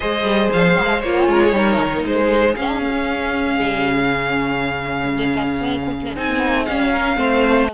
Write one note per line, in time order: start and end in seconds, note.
0.00 0.23 G#3
0.00 1.02 G#4
0.00 1.28 C5
0.00 0.50 D#5
0.23 0.49 G3
0.53 0.79 F3
0.53 1.01 F5
0.79 1.03 G#3
1.01 1.27 A#3
1.01 1.53 F4
1.01 2.03 C#5
1.27 1.52 G#3
1.27 1.42 A#4
1.42 1.55 G#4
1.52 1.77 G3
1.52 2.55 D#4
1.52 2.06 A#4
1.78 2.04 D#3
2.04 2.55 G#3
2.04 6.91 G#4
2.04 2.56 C5
2.56 3.59 C#4
2.56 6.15 C#4
2.56 6.15 F5
3.60 6.15 C#3
6.15 6.67 C4
6.15 6.66 D#4
6.15 6.65 G#5
6.65 7.16 C#4
6.65 7.17 C#4
6.65 7.68 F5
6.91 7.17 A#4
7.16 7.68 A3
7.16 7.67 C4
7.16 7.69 C5